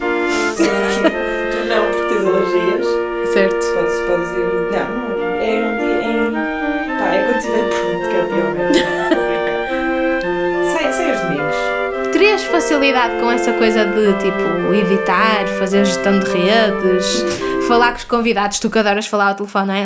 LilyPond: <<
  \new Staff \with { instrumentName = "trumpet" } { \time 4/4 \tempo 4 = 107 f''4 dis''2 d''4 | c''4 d''2.~ | d''4~ d''16 f''2 g''8.~ | g''16 a''4 ais''2 a''8.~ |
a''16 g''2 a''4 g''8.~ | g''16 f''4 e''2 f''8.~ | f''4 e''4 d''2 | e''4 d''2 c''4 | }
  \new Staff \with { instrumentName = "clarinet" } { \time 4/4 f'4 ais'4 c''4. ais'8 | a'8 c''8 ais'2.~ | ais'1~ | ais'16 c''4 d''4 c''8 ais'8 c''8 d''16 |
e''16 d''4 c''4. d''8 e''8.~ | e''16 d''4 c''2~ c''8.~ | c''2. b'4 | c''4. b'16 a'16 b'4 g'4 | }
  \new Staff \with { instrumentName = "viola" } { \time 4/4 d'4 g'4 f'2~ | f'1~ | f'4~ f'16 d'8 dis'8 f'8 d'8 dis'8.~ | dis'4~ dis'16 f'2~ f'8.~ |
f'4~ f'16 e'4 f'4 g'8.~ | g'2.~ g'16 f'8.~ | f'4 g'4 a'4 g'4~ | g'2~ g'8 f'8 e'4 | }
  \new Staff \with { instrumentName = "bassoon" } { \time 4/4 ais8 a8 g4 a4 ais4 | f8 a8 ais2.~ | ais4.~ ais16 c'8 d'8 ais8 dis'8 d'16~ | d'16 c'4 ais4 a8 g8 f8.~ |
f16 ais4 c'4 f4 c'8.~ | c'16 b4 c'4 ais4 a8.~ | a4 g4 f4 g4 | c4 g2 c4 | }
>>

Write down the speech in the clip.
Sei tu não, porque tens alergias. Certo. Podes, podes ir. Não, não. É um dia em. Pá, é quando estiver pronto, que é a pior merda. Não, estou a brincar. Sai, sai aos domingos. Terias facilidade com essa coisa de tipo evitar, fazer gestão de redes, falar com os convidados, tu que adoras falar ao telefone, não é?